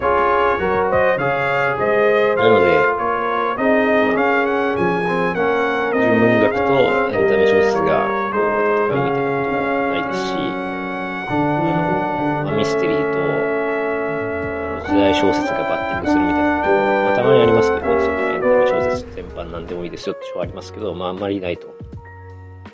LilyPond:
<<
  \new Staff \with { instrumentName = "trumpet" } { \time 4/4 \tempo 4 = 101 cis''4. dis''8 f''4 dis''4 | f''4 cis''4 dis''4 f''8 fis''8 | gis''4 fis''4 dis''4 f''4 | dis''4 cis''4 c''4 f''4~ |
f''4 fis''2.~ | fis''4 e''2.~ | e''4 fis''4 g''4 fis''4 | g''4 fis''4 e''4 d''8 e''8 | }
  \new Staff \with { instrumentName = "horn" } { \time 4/4 gis'4 ais'8 c''8 cis''4 c''4~ | c''4 ais'4 gis'2~ | gis'4 ais'4. gis'4. | ais'2 gis'2~ |
gis'4 a'2.~ | a'1~ | a'1 | b'4 a'4 g'8 fis'4. | }
  \new Staff \with { instrumentName = "trombone" } { \time 4/4 f'4 fis'4 gis'2 | f'2 dis'4 cis'4~ | cis'8 c'8 cis'4 dis'4 cis'8 c'8 | ais2 dis'4 cis'4~ |
cis'2. d'4~ | d'4 cis'2.~ | cis'4 d'4 e'4 d'4~ | d'4 c'4 cis'4 b4 | }
  \new Staff \with { instrumentName = "tuba" } { \time 4/4 cis'4 fis4 cis4 gis4 | a4 ais4 c'4 cis'4 | f4 ais4 c'4 cis'4 | g2 gis4 cis4 |
cis'4 fis2 d8 e8 | fis8 d8 a2.~ | a4 d'4 cis'4 d'4 | g4 a4 ais4 b4 | }
>>